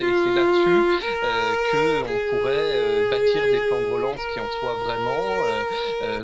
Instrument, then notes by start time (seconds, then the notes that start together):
violin
0.00 F4
1.00 A#4
2.07 G#4
4.17 A#4